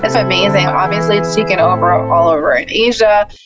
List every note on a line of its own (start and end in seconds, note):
0.00 0.40 C3
0.00 0.80 C4
0.00 2.34 E4
0.00 0.79 A4
0.43 0.82 D3
0.79 1.58 E3
0.79 1.57 B3
0.79 1.57 G#4
1.57 2.36 A2
1.57 2.35 C4
1.57 2.36 A4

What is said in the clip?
It's amazing. Obviously, it's taken over all over in Asia,